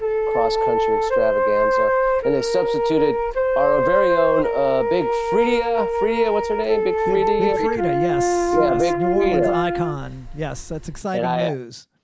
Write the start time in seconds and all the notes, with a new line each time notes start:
0.00 A4
1.10 C5
2.22 A#4
3.34 C5
4.43 A#4
6.67 A4
7.76 F4